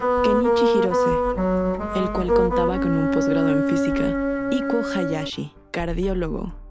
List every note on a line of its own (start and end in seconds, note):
0.00 0.43 B3
0.43 0.88 A#3
0.89 1.34 B3
1.36 1.78 F#3
1.78 2.23 G#3
2.27 2.49 A#3
2.49 2.70 B3
2.70 5.29 C#4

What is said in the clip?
Kenichi Hirose, el cual contaba con un posgrado en física. Ikuo Hayashi, cardiólogo.